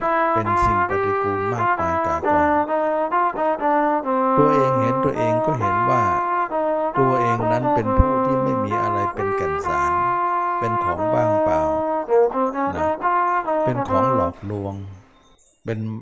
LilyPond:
\new Staff \with { instrumentName = "trombone" } { \time 4/4 \tempo 4 = 134 e'4 f'4 g'4. f'8 | e'4 d'4 dis'4 f'8 dis'8 | d'4 c'2~ c'8 dis'8~ | dis'8 f'2 dis'4 f'8~ |
f'8 dis'8 d'8 c'2 f'8~ | f'8 g'4 f'2~ f'8~ | f'8 dis'2~ dis'8 ais8 c'8 | cis'8 dis'8 f'4 dis'8. cis'16 c'4 | }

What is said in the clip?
เป็นสิ่งปฏิกูลมากมายกายกองตัวเองเห็นตัวเองก็เห็นว่าตัวเองนั้นเป็นผู้ที่ไม่มีอะไรเป็นแก่นสารเป็นของบ้างเปล่านะเป็นของหลอกลวงเป็น